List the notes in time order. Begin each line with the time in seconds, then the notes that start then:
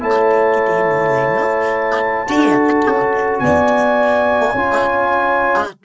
0.00 A3 E4 C#5 A5
2.28 D4 F#4 A4
2.86 C#4
3.38 B3 D5 G#5
4.52 C#4 F4 C#5